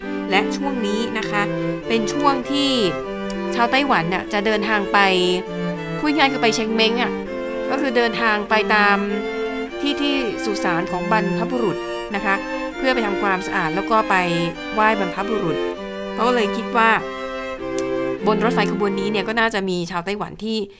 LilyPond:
<<
  \new Staff \with { instrumentName = "violin" } { \time 4/4 \tempo 4 = 99 g'8 a'8 b'4 c''4 d''4 | e''4 d''2 cis''4~ | cis''4 d''8 e''8 f''4 ais'4 | c''4 d''4 e''4 f''4 |
g''2 a''4 ais''4 | a''4 f''4 g''4 gis''4 | g''8 f''8 dis''4 d''2 | e''4 c''4 a'4 ais'4 | }
  \new Staff \with { instrumentName = "violin" } { \time 4/4 d'4 g'2 a'8 b'8 | c''4 b'2 a'4~ | a'2. g'4 | f'2 g'4 a'4 |
d''4 c''2 d''4 | c''4 ais'2 c''4 | d''4 g'8 a'8 b'2 | c''4 g'4 f'2 | }
  \new Staff \with { instrumentName = "viola" } { \time 4/4 b8 c'8 d'4 e'4 f'4 | g'4. f'8 e'2~ | e'4 d'2. | c'4 ais2 c'4 |
f'4 e'4 f'2 | dis'4 f'4 dis'2 | d'4 dis'8 f'8 g'2~ | g'4 e'4 c'4 ais4 | }
  \new Staff \with { instrumentName = "cello" } { \time 4/4 g2 e4 d4 | c4 g4 gis4 a4~ | a4 f8 e8 d4 g4 | a4 ais4 g4 a4 |
ais4 c'4 f4 ais4 | c'4 d'4 dis'4 c'4 | b4 c'4 g2 | c'4 c4 f4 d4 | }
>>